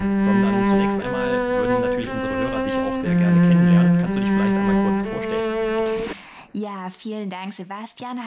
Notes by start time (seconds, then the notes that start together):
0.00 G3
1.02 B3
2.06 C4
3.05 F3
4.05 G3
5.04 A3